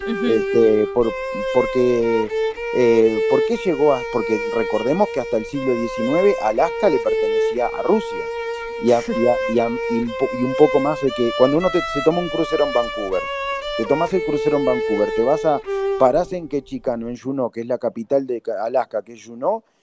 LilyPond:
\new Staff \with { instrumentName = "violin" } { \time 4/4 \tempo 4 = 119 g'2 c''2 | ais'8 a'8 ais'4 a'4 ais'4~ | ais'2. c''4~ | c''4 ais'4 a'4 ais'4~ |
ais'2 c''4 ais'4 | c''2 d''4 e''4 | d''2 cis''4 d''8 ais'8 | a'2. g'4 | }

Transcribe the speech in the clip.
este, por, porque, eh, ¿Por qué llegó a...? Porque recordemos que hasta el siglo XIX Alaska le pertenecía a Rusia. Y, y, un poco más de que cuando uno se toma un crucero en Vancouver, te tomas el crucero en Vancouver, te vas a, parás en Quechicano, en Juneau, que es la capital de Alaska, que es Juneau,